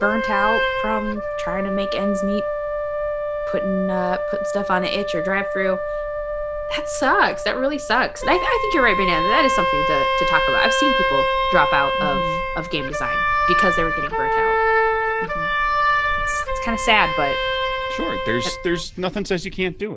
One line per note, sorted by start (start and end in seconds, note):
0.00 1.15 C5
1.15 8.21 D5
8.21 12.91 C5
12.92 14.10 D5
14.11 15.28 A4
15.28 16.45 D5
16.46 18.81 C5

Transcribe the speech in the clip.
burnt out from trying to make ends meet putting uh putting stuff on an itch or DriveThru that sucks. That really sucks. And I, I think you're right banana that is something to, to talk about. I've seen people drop out mm-hmm. of of game design because they were getting burnt out. Mm-hmm. it's, it's kind of sad but sure. There's there's nothing says you can't do